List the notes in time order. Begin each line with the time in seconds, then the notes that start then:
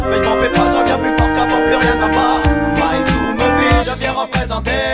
0.00 C4 G4 C5 D#5
0.47 D4 F4 F5
0.73 A#4
0.97 D#4 G5
1.46 D#3
1.95 D#4
2.40 D4
2.89 C4 C5 G#5
3.35 B3 D4 D5 G5
3.63 F5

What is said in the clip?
Mais je m'en fais pas, j'en viens plus fort qu'avant, plus rien ne m'abat. Maïzou me vit, je viens représenter.